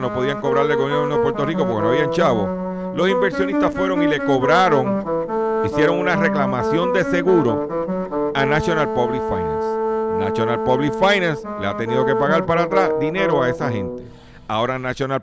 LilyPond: \new Staff \with { instrumentName = "bassoon" } { \time 4/4 \tempo 4 = 137 gis4 ais4 b8 ais8 gis8 fis8 | e4 fis2 b8 cis'8 | d'8 cis'8 d'8 cis'8 b8 a8 g8 e8 | a4 d4 g4 a8 b8 |
cis'8 a8 d8 e8 fis8 d8 a4~ | a1~ | a2 gis4 a4 | fis8 e8 dis4 e4 b,4 | }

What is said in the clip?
no podían cobrarle al gobierno de Puerto Rico porque no habían chavos, los inversionistas fueron y le cobraron, hicieron una reclamación de seguro a National Public Finance. National Public Finance le ha tenido que pagar para atrás dinero a esa gente. Ahora National